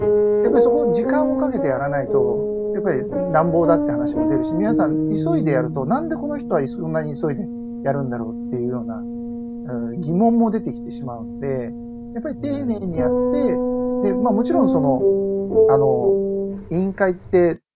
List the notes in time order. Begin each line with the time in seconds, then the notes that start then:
0.00 G#3
0.53 A#3
1.03 C4
1.55 C#4
2.07 G#3
3.11 C#4
3.62 D4
4.15 D#4
4.65 D#3
5.68 A#3
12.96 B3
14.51 C4
14.98 G3
15.52 A3
16.01 G3